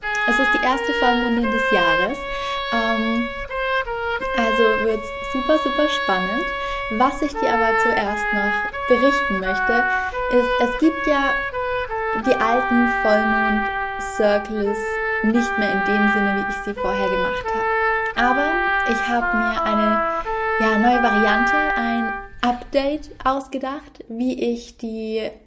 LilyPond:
\new Staff \with { instrumentName = "oboe" } { \time 4/4 \tempo 4 = 86 gis'4 ais'4 c''4 cis''4~ | cis''4 c''8 ais'8 c''4 cis''4~ | cis''2~ cis''8 a'4 gis'8~ | gis'8 cis''4 fis'4 b'4 cis''8~ |
cis''8 b'8 a'8 g'2~ g'8~ | g'4 a'4 g'2 | b'4 a'4 g'4. f'8 | e'4 a'4 g'2 | }